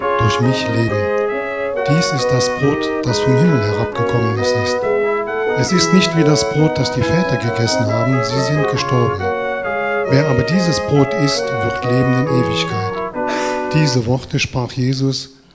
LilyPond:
<<
  \new Staff \with { instrumentName = "trumpet" } { \time 4/4 \tempo 4 = 137 cis''4 dis''2 e''4 | fis''4 dis''2 b'4~ | b'4 cis''4 dis''4 e''4 | fis''4 e''4 fis''2 |
gis''4 fis''4 e''4 dis''4 | cis''4 fis''4 f''4 dis''4~ | dis''4 e''4 fis''4 dis''4 | cis''2 b'2 | }
  \new Staff \with { instrumentName = "horn" } { \time 4/4 gis'4. ais'8 c''4 cis''4~ | cis''4 b'4 ais'4 gis'4~ | gis'4 fis'2 gis'4 | a'4 gis'4 cis''4 b'4~ |
b'4 cis''8 dis''4 cis''4 c''8 | gis'4 cis''2. | c''4 cis''2 b'4~ | b'4 ais'4 fis'2 | }
  \new Staff \with { instrumentName = "trombone" } { \time 4/4 f'4 dis'4 gis'2 | fis'2 g'4 dis'4 | e'8 dis'8 cis'4 b4. e'8~ | e'8 dis'8 e'2 dis'4 |
e'4. dis'8 e'8 gis'8 a'8 gis'16 fis'16 | f'4 fis'4 gis'4 ais'4 | gis'2 fis'2 | gis'4 fis'8 e'8 d'2 | }
  \new Staff \with { instrumentName = "tuba" } { \time 4/4 cis'4 c'4 gis4 cis'4 | ais4 b4 dis'4 gis4~ | gis4 ais4 b4 gis4 | a8 b8 e4 a4 b4 |
e'8 cis'8 ais8 c'8 cis'4 fis8 gis8 | cis4 ais4 gis4 fis4 | gis4 cis'4 ais4 b4 | e4 fis4 b2 | }
>>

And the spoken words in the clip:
durch mich leben. Dies ist das Brot, das vom Himmel herabgekommen ist. Es ist nicht wie das Brot, das die Väter gegessen haben, sie sind gestorben. Wer aber dieses Brot isst, wird leben in Ewigkeit. Diese Worte sprach Jesus,